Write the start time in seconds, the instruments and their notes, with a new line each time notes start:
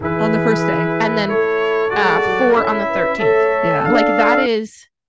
0.00 tuba E3, trombone E4, horn G#4, trumpet B4
1.28 tuba A3, horn A4, trumpet C#5
1.89 tuba G#3, trombone F#4, trumpet D5
2.26 tuba F#3
2.55 tuba C#4, trombone E4, trumpet E5
2.89 horn B4
3.18 tuba A3, trombone A4, horn C#5
3.84 tuba D4, horn D5, trumpet F5